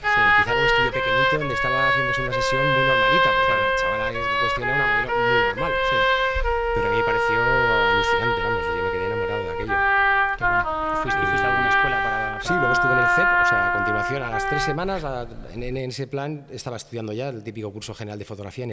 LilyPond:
\new Staff \with { instrumentName = "oboe" } { \time 4/4 \tempo 4 = 130 gis'4 ais'4 c''4 cis''4~ | cis''4 c''2.~ | c''4 cis''4 gis'4 ais'4 | c''2 ais'2~ |
ais'1~ | ais'4 g'4. f'8 dis'4 | g'2. f'4~ | f'2. g'4 | }